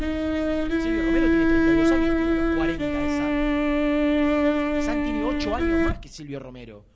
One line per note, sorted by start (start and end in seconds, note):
0.00 0.70 D#4
0.70 2.78 E4
2.78 5.57 D4
5.58 5.91 E4